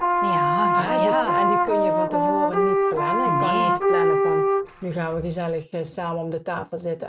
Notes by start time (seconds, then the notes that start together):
0.00 F4
0.85 D#4
1.26 F4
1.67 D#4
2.10 D4
2.52 G4
2.96 F4
3.80 G4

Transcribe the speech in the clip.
Ja, ja, ja. en die kun je van tevoren niet plannen. Ik kan niet plannen van, nu gaan we gezellig eh, samen om de tafel zitten.